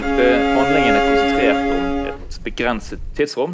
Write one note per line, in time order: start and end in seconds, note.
0.00 2.14 C#4
0.00 2.19 C#4
0.00 2.16 G#4
0.00 2.16 F5